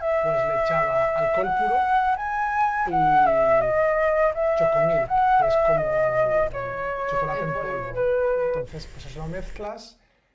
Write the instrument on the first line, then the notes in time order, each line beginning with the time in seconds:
flute
0.00 E5
1.43 F#5
2.16 G#5
2.90 F#5
3.26 E5
3.60 D#5
4.34 E5
5.08 F#5
5.42 E5
5.77 D#5
6.52 C#5
7.94 B4